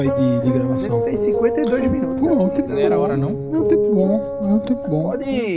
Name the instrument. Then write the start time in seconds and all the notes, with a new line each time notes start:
tuba
0.05 C#4
0.45 C4
0.89 A#3
1.12 G#3
1.33 A#3
1.79 C4
2.25 C#4
2.69 G#3
3.13 C#3
3.58 G#3
4.02 C#4